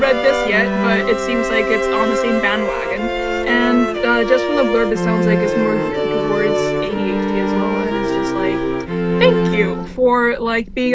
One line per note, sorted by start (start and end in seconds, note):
0.00 0.51 B3
0.00 2.98 G4
0.00 0.49 D5
0.00 0.50 F5
0.50 1.01 G3
0.50 1.02 B4
0.50 2.96 E5
1.02 2.48 C4
1.02 3.95 C5
2.48 2.97 A#3
2.97 3.95 A3
2.97 5.93 F4
2.97 3.46 F5
3.46 3.93 E5
3.93 4.94 A#3
3.93 4.93 A#4
3.93 4.92 D5
4.93 5.43 F3
4.93 7.88 A4
4.93 5.93 C5
5.43 5.92 D#3
5.94 6.89 D3
5.94 6.93 F#4
5.94 6.90 D5
6.89 7.87 G3
6.89 7.89 D4
6.89 8.87 A#4
7.88 8.86 C3
7.88 8.87 E4
7.88 8.86 G4
8.86 9.84 F3
8.86 9.88 C4
8.86 9.84 F4
8.86 9.86 A4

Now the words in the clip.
read this yet, but it seems like it's on the same bandwagon. And uh, just from the blurb, it sounds like it's more geared towards ADHD as well. And it's just like, thank you for like being